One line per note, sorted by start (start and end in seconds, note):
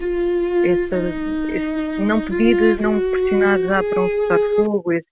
0.00 0.91 F4
0.91 2.30 D#4
2.30 2.77 F4
2.79 3.72 F#4
3.72 4.65 G#4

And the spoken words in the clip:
esta, este não pedir, não pressionar já para um cessar-fogo,